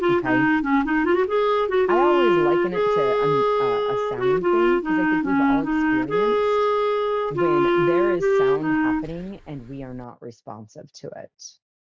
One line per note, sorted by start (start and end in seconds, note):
0.00 0.21 F4
0.22 0.62 D#4
0.62 0.83 C#4
0.84 1.05 D#4
1.05 1.14 F4
1.14 1.25 F#4
1.27 1.68 G#4
1.68 1.87 F#4
1.87 2.71 F4
2.71 4.18 G#4
4.18 4.39 F#4
4.40 4.81 F4
4.81 5.22 D#4
5.22 5.62 C#4
5.62 6.04 D#4
6.07 7.33 G#4
7.34 8.18 F4
8.18 8.59 G4
8.59 9.01 D#4